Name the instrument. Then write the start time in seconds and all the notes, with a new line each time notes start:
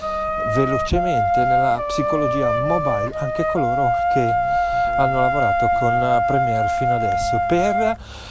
flute
0.00 D#5
0.92 F5
1.76 D5
3.10 D#5
3.55 F5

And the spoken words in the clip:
velocemente nella psicologia mobile anche coloro che hanno lavorato con Premiere fino adesso per